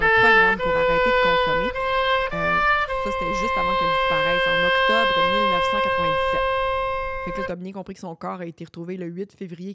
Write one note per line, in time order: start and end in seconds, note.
0.00 0.56 A4
0.58 1.74 B4
1.74 2.30 C5
2.30 2.87 D5
2.87 7.49 C5